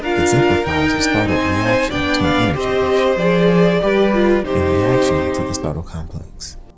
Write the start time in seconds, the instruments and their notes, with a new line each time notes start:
0.00 cello D4, viola F4, violin A#4 F5
0.63 cello D#4, viola D#4, violin G5
0.97 cello D4
1.25 cello C4, violin C5 G#5
1.90 cello B3, viola D4, violin D5 G5
2.22 violin F5
2.53 cello C4, viola G4, violin C5 D#5
3.16 cello F3, viola G#4, violin D5
3.81 cello G3, viola G4, violin B4
4.13 viola F4
4.43 cello C3, viola D#4, violin G4 C5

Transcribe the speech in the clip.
exemplifies a startled reaction to an energy rush. In reaction to the startle complex,